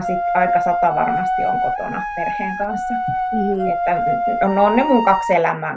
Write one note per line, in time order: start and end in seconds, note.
0.00 0.88 F5
0.88 1.75 F#5
1.75 2.64 G#5
2.66 3.55 F#5
3.56 4.46 F5
4.46 5.33 A#5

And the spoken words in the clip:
sit aika sata varmasti on kotona perheen kanssa. Mm-hmm. Että on, on ne mun kaksi elämää,